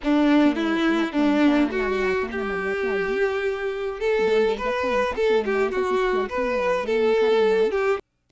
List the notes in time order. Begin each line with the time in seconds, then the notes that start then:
0.03 D4
0.55 E4
1.12 D4
1.71 F#4
2.31 G4
3.99 A4
4.57 B4
5.16 A4
5.45 G4
5.71 F#4
6.29 B4
6.85 A4
7.71 G4